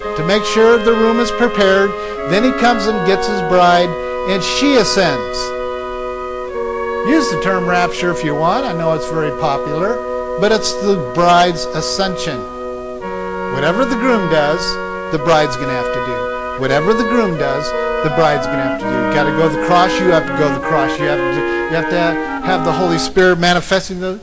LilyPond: <<
  \new Staff \with { instrumentName = "flute" } { \time 4/4 \tempo 4 = 83 dis''2. e''4 | fis''4 dis''2.~ | dis''4 cis''2 dis''4~ | dis''1~ |
dis''2 cis''2~ | cis''4 dis''2 cis''4 | dis''4 e''4 dis''8 cis''8 b'4 | cis''4 c''8 ais'4. gis'4 | }
  \new Staff \with { instrumentName = "oboe" } { \time 4/4 c''2. cis''4~ | cis''4 b'2.~ | b'4 cis''2 b'4~ | b'1~ |
b'2 ais'2~ | ais'4 b'2 cis''4 | b'2 ais'4 gis'4~ | gis'8 g'8 gis'4. g'8 dis'4 | }
  \new Staff \with { instrumentName = "clarinet" } { \time 4/4 gis'1 | fis'1~ | fis'1~ | fis'1~ |
fis'1~ | fis'1~ | fis'4 b8 cis'8 dis'2 | cis'8 dis'8 f'4 dis'8. cis'16 c'4 | }
  \new Staff \with { instrumentName = "bassoon" } { \time 4/4 gis2. cis'4 | ais4 b2.~ | b4 ais2 b4~ | b1~ |
b4 b,4 fis2~ | fis4 b2 ais4 | b8 ais8 gis4 g4 gis8 c'8 | f8 dis8 cis4 dis4 gis,4 | }
>>